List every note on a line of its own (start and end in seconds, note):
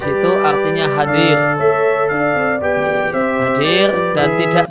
0.00 1.06 G3
0.00 1.02 G4
0.00 1.05 B4
0.00 1.05 D5
1.02 1.58 D3
1.02 2.59 A4
1.02 1.57 D5
1.02 1.58 F5
1.57 2.10 A3
1.57 2.09 C#5
1.57 2.08 E5
2.08 2.35 D4
2.08 3.12 D5
2.08 2.60 F5
2.35 2.61 C4
2.60 3.13 B3
2.60 4.17 G4
2.60 3.13 G5
3.12 3.65 C4
3.12 3.64 C5
3.12 3.64 E5
3.64 3.91 G3
3.64 4.65 B4
3.64 4.16 D5
3.91 4.17 F3
4.16 4.65 E3
4.16 4.65 G#4
4.16 4.65 E5